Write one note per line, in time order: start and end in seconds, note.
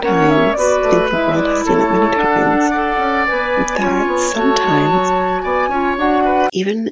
0.00 0.54 A#3
0.00 0.55 C#4
0.00 0.57 C#5
0.00 0.29 F#5
0.29 0.52 E5
0.52 0.82 B3
0.52 1.10 F#4
0.52 1.65 B4
0.52 1.06 D5
0.82 1.09 A3
1.10 1.64 G#3
1.10 2.19 E4
1.10 1.35 E5
1.35 1.62 D5
1.65 2.15 A3
1.65 2.70 A4
1.65 2.17 C#5
2.15 2.96 D4
2.15 2.73 D4
2.15 3.25 F#5
2.70 3.27 A4
2.70 3.78 D5
2.97 3.24 C#4
3.26 3.80 B3
3.26 3.77 B4
3.26 4.34 G#5
3.77 4.06 C#4
3.77 4.31 F4
3.77 5.42 C#5
4.06 4.32 B3
4.32 4.59 A3
4.32 5.71 F#4
4.32 5.41 A5
4.63 4.90 G#3
4.91 5.43 F#3
5.41 5.68 B3
5.41 5.69 D5
5.41 5.95 G#5
5.68 5.95 C#4
5.68 5.97 F4
5.68 6.23 C#5
5.97 6.50 D4
5.97 6.50 F#4
5.97 6.50 F#5
6.25 6.50 B4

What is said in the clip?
times. I think the world has seen it many times that sometimes, even